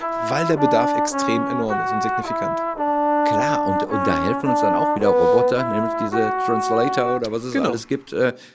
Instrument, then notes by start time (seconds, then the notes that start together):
trombone
0.00 E4
0.56 D4
1.10 C#4
1.69 F#4
2.24 E4
2.77 D4
3.90 C#4
4.44 D4
5.01 B3
5.56 E4
6.12 F#4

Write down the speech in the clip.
weil der Bedarf extrem enorm ist und signifikant. Klar, und, und da helfen uns dann auch wieder Roboter, nämlich diese Translator oder was es genau. alles gibt. Äh,